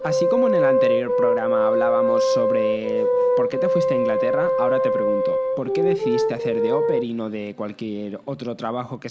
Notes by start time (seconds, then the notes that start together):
0.00 C5
1.04 B4
1.39 C5
2.81 B4
3.51 C5
5.63 G4
5.98 A4
6.35 A#4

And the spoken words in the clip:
Así como en el anterior programa hablábamos sobre por qué te fuiste a Inglaterra, ahora te pregunto, ¿por qué decidiste hacer de Oper y no de cualquier otro trabajo que